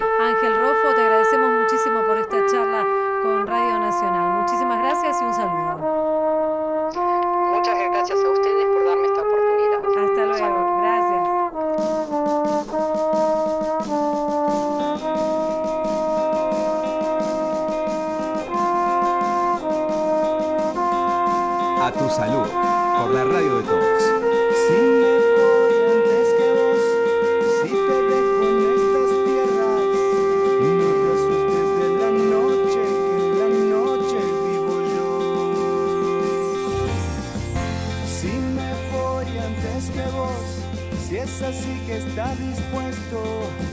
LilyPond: \new Staff \with { instrumentName = "trombone" } { \time 4/4 \tempo 4 = 52 a'2 g'4 f'4~ | f'4 dis'4 f'4 g'4 | gis'8 g'8 f'4 dis'8 d'8 dis'4 | d'4 dis'2. |
f'4 dis'4 f'4 dis'8 f'8 | g'8 a'8 ais'2. | g'1~ | g'1 | }